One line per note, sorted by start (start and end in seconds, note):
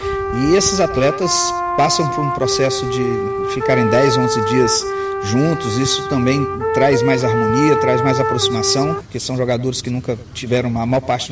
0.00 1.20 G4
1.21 2.40 F4
2.40 3.59 G4
3.59 4.79 A4
4.80 6.60 G4
6.60 6.90 A4
6.90 7.20 A#4
7.22 8.39 A4
8.39 8.99 G4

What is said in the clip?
e esses atletas passam por um processo de ficarem 10, 11 dias juntos, isso também traz mais harmonia, traz mais aproximação, porque são jogadores que nunca tiveram, a maior parte